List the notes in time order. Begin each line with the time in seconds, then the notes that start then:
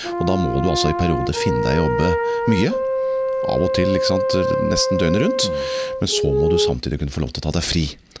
0.03 F4
1.33 A#4
2.69 C5
6.09 G#4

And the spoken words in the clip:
og da må du altså i perioder finne deg å jobbe mye. Av og til nesten døgnet rundt. Men så må du samtidig kunne få lov til å ta deg fri